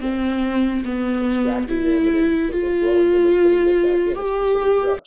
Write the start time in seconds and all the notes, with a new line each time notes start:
0.00 C4
0.84 B3
1.68 E4
2.52 F4
4.15 G4